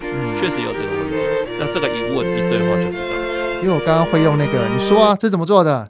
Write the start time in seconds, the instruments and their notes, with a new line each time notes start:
0.00 cello A#3, viola D4, violin F4 A#4
0.71 cello D#3, viola D#4, violin G4
1.09 violin A4 C5
1.45 cello A#2, viola F4, violin A#4 D5
2.19 cello F3, violin A4 C5
2.91 cello A3, violin C5 F5
3.66 cello A#3, violin A#4 D5
4.03 cello G#3
4.37 cello G3, viola G4, violin D#5